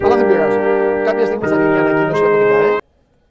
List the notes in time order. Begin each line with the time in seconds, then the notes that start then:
0.00 G3 A#3 D4 G4
1.41 D#3 D#4 G4 A#4
2.08 G#3 G#4 C5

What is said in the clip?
Αλλά δεν πειράζει. Κάποια στιγμή θα βγει μια ανακοίνωση από την ΚΑΕ,